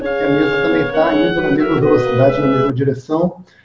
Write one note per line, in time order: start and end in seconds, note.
0.00 0.68 C#4
0.00 0.89 G#4
0.00 1.35 C#5
0.00 0.93 F5
0.68 0.91 B3
0.89 1.10 A#3
0.89 1.35 C#4
0.89 1.59 F#5
1.10 1.33 G#3
1.35 1.82 F#3
1.35 2.29 F#4
1.35 1.58 B4
1.59 1.82 A#4
1.59 1.81 E5
1.81 2.04 B3
1.81 2.70 B4
1.81 2.26 D#5
2.04 2.27 A#3
2.27 2.70 G#3
2.27 2.70 G#4
2.27 2.70 E5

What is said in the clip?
Porque a mesa também está indo na mesma velocidade, na mesma direção,